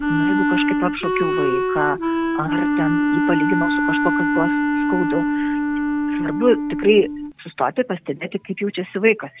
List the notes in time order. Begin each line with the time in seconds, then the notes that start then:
0.00 D4
1.00 F#4
1.97 E4
2.43 D4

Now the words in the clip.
Na, jeigu kažkaip apšaukiau vaiką, ar ten jį palyginau su kažkuo, kas buvo skaudu, svarbu tikrai sustoti, pastebėti, kaip jaučiasi vaikas.